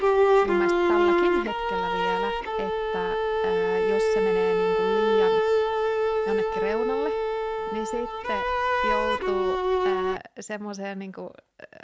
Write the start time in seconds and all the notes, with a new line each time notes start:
0.00 G4
0.48 F4
1.46 A#4
2.45 A4
8.24 B4
9.21 F#4